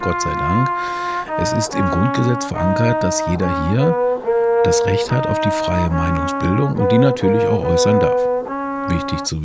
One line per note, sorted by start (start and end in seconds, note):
0.00 1.26 F4
1.27 1.69 D#4
1.69 2.53 C#4
2.53 3.38 D#4
3.38 3.77 C#4
3.77 4.19 B3
4.23 5.08 A#3
5.09 5.89 D#4
5.89 6.74 C#4
6.76 7.19 B3
7.20 7.61 A#3
7.61 8.45 B3
8.47 9.29 C#4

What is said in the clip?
Gott sei Dank. Es ist im Grundgesetz verankert, dass jeder hier das Recht hat auf die freie Meinungsbildung und die natürlich auch äußern darf. Wichtig zu